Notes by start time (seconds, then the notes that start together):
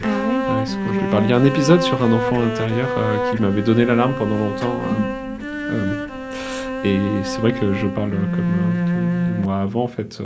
0.02 C4
0.67 G3
1.35 C4
2.00 B3
2.36 A3
2.69 B3
3.37 C4
5.41 D4
6.08 C4
8.10 F3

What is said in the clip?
Ah ouais? Ouais, souvent je lui parle. Il y a un épisode sur un enfant intérieur euh, qui m'avait donné l'alarme pendant longtemps. euh, euh, Et c'est vrai que je parle comme de, de moi avant, en fait.